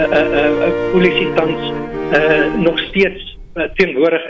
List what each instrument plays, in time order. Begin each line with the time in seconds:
0.00 cello A#2, viola D4, violin F4 A#4
0.95 cello D3, viola A#3
1.89 cello D#3, violin D#4 G4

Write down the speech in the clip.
uh uh, uh polisie tans uh nog steeds uh, teenwoordig